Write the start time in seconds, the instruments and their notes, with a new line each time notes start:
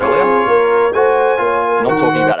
0.00 tuba C#4, trombone F4, horn G#4, trumpet C#5
0.23 tuba C4
0.46 tuba A#3, horn A#4
0.92 tuba A3, trombone F#4, horn C5, trumpet G#5
1.38 tuba A#3, trombone F4, horn C#5
1.67 horn A#4
1.87 tuba D#3, trombone F#4, trumpet F#5
2.12 horn C5